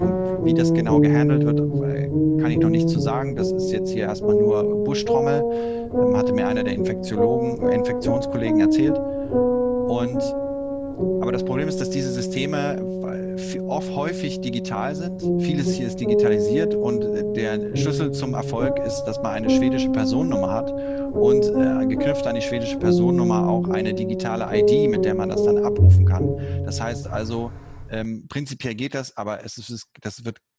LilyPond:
\new Staff \with { instrumentName = "tuba" } { \time 4/4 \tempo 4 = 71 fis8 e8 d4 cis8 dis8 e8 cis8 | fis4 gis4 ais4 b4 | fis8 ais8 b8 cis'8 dis'8 cis'8 b4 | cis'4 fis2.~ |
fis2 f8 fis8 gis4~ | gis4 cis4 cis'4 c'4 | cis'4 gis8 c'8 cis'4 f4 | fis4 gis8 fis8 gis8 fis,8 cis4 | }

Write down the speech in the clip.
Und wie das genau gehandelt wird, kann ich noch nicht zu sagen. Das ist jetzt hier erstmal nur Buschtrommel, ähm, hatte mir einer der Infektiologen, Infektionskollegen erzählt. Und aber das Problem ist, dass diese Systeme oft häufig digital sind. Vieles hier ist digitalisiert und der Schlüssel zum Erfolg ist, dass man eine schwedische Personennummer hat und äh, geknüpft an die schwedische Personennummer auch eine digitale ID, mit der man das dann abrufen kann. Das heißt also, ähm, prinzipiell geht das, aber es ist, das wird